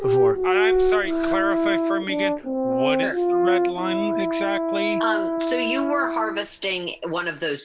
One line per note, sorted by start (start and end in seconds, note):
0.00 0.34 G4
0.34 1.02 F#4
1.02 2.04 E4
2.06 2.40 D4
2.43 3.11 C4
3.11 3.74 F4
3.74 6.47 E4